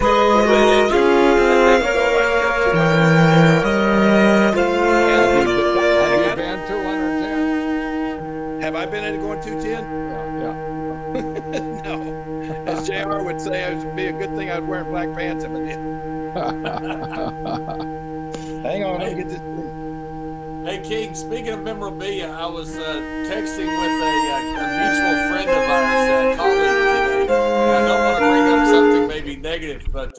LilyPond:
<<
  \new Staff \with { instrumentName = "violin" } { \time 4/4 \tempo 4 = 66 dis''4 f''2 g''4 | dis''4 f''4 d''4 g''4~ | g''1~ | g''1~ |
g''1~ | g''1~ | g''2 ais''4 g''4 | gis''4 g''4 f''2 | }
  \new Staff \with { instrumentName = "saxophone" } { \time 4/4 b'8 ais'8 gis'4 cis''2~ | cis''4 c''4 ais'2~ | ais'1~ | ais'1~ |
ais'1~ | ais'1~ | ais'1 | c''4 g'4 c''4 ais'8 gis'8 | }
  \new Staff \with { instrumentName = "clarinet" } { \time 4/4 gis'8 fis'8 f'4 ais'2~ | ais'4 f'2 dis'4~ | dis'1~ | dis'1~ |
dis'1~ | dis'1~ | dis'1~ | dis'2. d'4 | }
  \new Staff \with { instrumentName = "cello" } { \time 4/4 gis4 cis'8 c'8 ais4 e4 | g4 a4 ais4 dis'4~ | dis'4 dis2.~ | dis1~ |
dis1~ | dis1~ | dis4 dis'2 d'4 | c'4 ais4 gis4 ais4 | }
>>